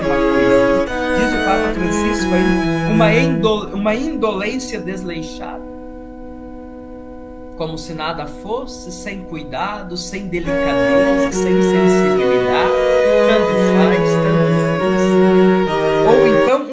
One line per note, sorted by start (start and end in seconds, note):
0.00 0.87 C#4
0.00 0.88 E4
0.00 0.87 G#4
0.00 0.86 C#5
0.86 1.30 B3
0.86 1.73 D#4
0.86 10.43 B4
0.86 1.73 F#5
1.35 1.75 A3
1.73 2.18 G#3
1.73 3.46 E4
1.73 3.49 G#5
2.19 2.61 F#3
2.61 3.48 E3
3.46 10.44 B3
3.46 10.42 D#4
3.46 11.74 F#5
10.44 11.31 A#3
10.44 11.31 C#4
10.44 11.32 C#5
11.31 12.16 F#3
11.31 13.06 F#4
11.31 12.19 A#4
11.74 12.16 E5
12.16 12.60 B3
12.16 14.78 B4
12.16 13.90 D#5
12.62 13.03 A#3
13.03 13.47 G#3
13.03 14.79 G#4
13.50 13.93 F#3
13.90 14.80 E3
13.90 15.64 C#5
14.78 15.66 F#3
14.78 15.66 F#4
14.78 16.49 A#4
15.66 16.49 D#3
15.66 16.49 G4
15.66 16.08 D#5
16.08 16.49 C#5